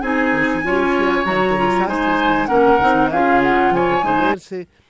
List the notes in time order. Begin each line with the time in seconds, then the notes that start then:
0.00 C4 D#4 G#4 G#5
0.63 C#4 F4 C#5
1.24 F#3 F#4 A#5
1.57 F4
1.86 G#3 D#4 C5 G#5
2.46 A#3 C#4 A#4 F#5
2.81 C4 D#4
3.11 C#4 F4 G#4 F5
3.42 F#5
3.70 F3 C#5 G#5
4.02 G#3 D#4 C5